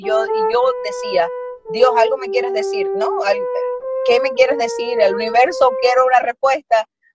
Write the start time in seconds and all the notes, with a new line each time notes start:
0.02 G4
0.26 A4
0.51 B4
1.65 A4
2.17 G4
3.25 B4
3.81 C5
4.35 A#4
5.45 C5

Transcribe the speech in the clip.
Yo, yo decía, Dios, algo me quieres decir, ¿no? ¿Qué me quieres decir? El universo quiero una respuesta